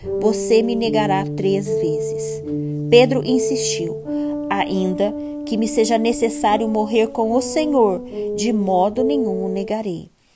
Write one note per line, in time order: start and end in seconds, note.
0.03 0.84 G3
0.84 1.64 D3
1.64 2.43 A3
2.43 3.24 D3
3.24 4.05 A3
4.05 6.48 D4
6.50 7.30 C#4
7.30 8.10 B3
8.10 8.92 G#3
8.95 9.71 A3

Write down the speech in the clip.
você me negará três vezes. Pedro insistiu: Ainda que me seja necessário morrer com o Senhor, de modo nenhum o negarei.